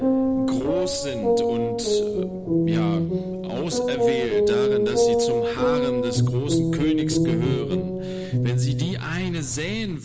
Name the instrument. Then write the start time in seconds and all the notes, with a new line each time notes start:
tuba
0.00 C4
0.64 C#4
1.23 A#3
1.83 G#3
2.14 F#3
2.47 E3
3.08 F#3
3.71 B3
3.97 A#3
4.30 G#3
4.93 A#3
5.58 B3
6.15 B2
6.48 E3
6.78 D#3
7.11 E3
7.43 C#3
7.70 F#3
8.31 B2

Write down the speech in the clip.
groß sind und ja, auserwählt darin, dass sie zum Harem des großen Königs gehören, wenn sie die eine sehen